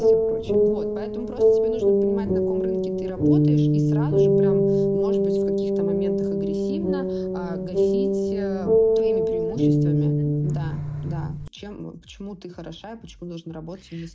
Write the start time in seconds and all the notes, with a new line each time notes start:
0.00 A3
0.48 G#3
1.38 A3
1.80 G3
2.28 F#3
3.19 D3
4.11 G3
6.82 F#3
7.73 G3
8.65 A3
9.55 D3